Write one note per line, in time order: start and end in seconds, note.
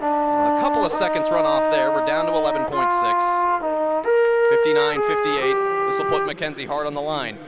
0.00 0.90 D4
0.92 2.71 D#4
2.71 3.61 F4
3.61 4.04 D#4
4.04 4.93 A#4
4.95 5.39 G#4
5.40 6.28 G4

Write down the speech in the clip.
Well, a couple of seconds run off there. We're down to 11.6. 59 58. This will put Mackenzie Hart on the line.